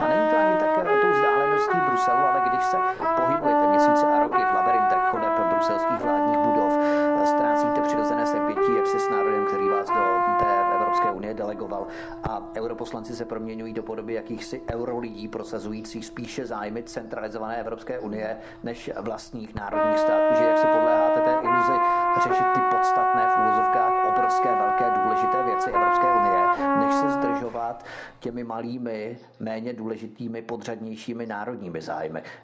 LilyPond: \new Staff \with { instrumentName = "trombone" } { \time 4/4 \tempo 4 = 70 dis'4 gis'4 fis'4. e'8 | d'4 fis'4 e'4 d'4~ | d'2 g'4. f'8~ | f'4 e'2.~ |
e'1~ | e'2. dis'4~ | dis'4 f'4 fis'2~ | fis'2 f'4 cis'4 | }